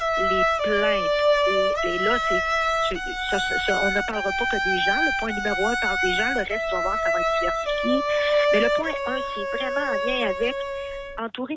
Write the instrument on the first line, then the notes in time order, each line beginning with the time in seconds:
violin
0.00 E5
0.59 D5
1.75 E5
2.95 F#5
4.13 G5
5.28 F#5
6.50 E5
7.65 D5
8.83 C#5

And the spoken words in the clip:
les plaintes. Et là, c'est ça- on ne parlera pas que des gens. Le point numéro un parle des gens. Le reste, tu vas voir, ça va être diversifié. Mais le point un, c'est vraiment en lien avec entouré